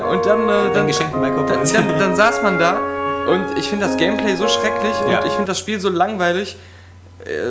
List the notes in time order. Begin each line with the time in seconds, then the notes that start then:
0.00 A#3 F4 A#4 C#5
0.56 F#4
1.11 C4 F4 G#4 D#5
1.66 D#4
2.19 C#4 F5
2.73 C#5
3.29 G#5
3.83 C4 D#4
4.37 A#3 F4 C#5
4.96 G#3